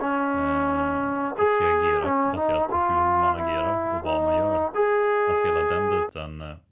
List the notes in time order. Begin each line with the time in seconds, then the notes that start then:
0.00 C#4
1.38 G#4
2.03 C#4
2.35 D#4
2.71 F4
3.36 E4
4.04 D#4
4.74 G#4